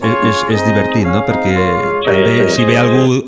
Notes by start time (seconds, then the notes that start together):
0.01 C#4 F4 G#4 C#5
0.50 C4 D#4 D#5
1.02 C#4 F5
1.28 C4 D#4
1.53 A#3 F4 C#5
1.77 G#3
2.03 G3 A#4 D#5
2.56 G#3 G#4 C5